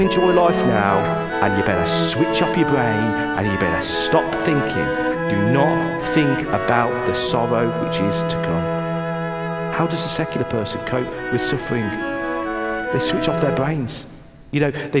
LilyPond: <<
  \new Staff \with { instrumentName = "clarinet" } { \time 4/4 \tempo 4 = 140 cis''4 dis''4 e''4 fis''4 | e''4 cis''4 fis''2 | a''4 gis''4 fis''2 | gis''2 fis''4 e''4 |
dis''4 e''2.~ | e''1~ | e''2 fis''4 gis''4~ | gis''4 fis''4. e''4. | }
  \new Staff \with { instrumentName = "saxophone" } { \time 4/4 e'4 fis'4 gis'4 a'4 | gis'4 a'2. | cis''4 gis'4 cis''4 b'4~ | b'2. cis''4 |
b'1~ | b'1~ | b'1 | cis''2 b'2 | }
  \new Staff \with { instrumentName = "cello" } { \time 4/4 a2 b8 e'4 dis'8 | e'2 d'2 | e'2. dis'4 | e'2 dis'4 fis'4~ |
fis'4 gis'2.~ | gis'1~ | gis'2 fis'4 e'4~ | e'2 dis'4 gis'4 | }
  \new Staff \with { instrumentName = "cello" } { \time 4/4 a8 gis8 fis4 e4 b4 | e4 a4 d4 d'4 | cis'4 b4 a4 b4 | e2 b4 ais4 |
b4 e2.~ | e1~ | e4 e'4 dis'4 e'8 dis'8 | cis'8 b8 a4 b4 e4 | }
>>